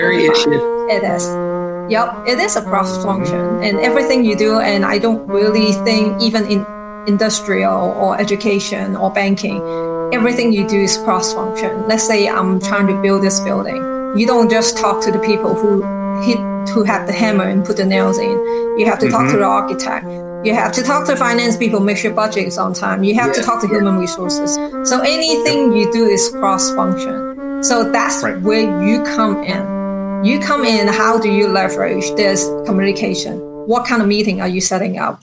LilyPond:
\new Staff \with { instrumentName = "bassoon" } { \time 4/4 \tempo 4 = 57 ais4 f4 gis8 fis8 f8 dis8 | cis4 g4 gis2~ | gis4 e4 a2 | g4 c'8 ais8 a4 g4 |
f4 ais4 c'4 f4~ | f2 f'8 e'8 d'8 c'8 | ais4 c'4 cis'4 d'4 | g4 a4 d2 | }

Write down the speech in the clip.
very issue. It is. Yep, it is a cross function mm-hmm. and everything you do. And I don't really think even in industrial or education or banking, everything you do is cross function. Let's say I'm trying to build this building. You don't just talk to the people who hit to have the hammer and put the nails in. You have to mm-hmm. talk to the architect. You have to talk to finance people, make sure budget is on time. You have yeah, to talk to yeah. human resources. So anything you do is cross function. So that's right. where you come in. You come in. How do you leverage this communication? What kind of meeting are you setting up?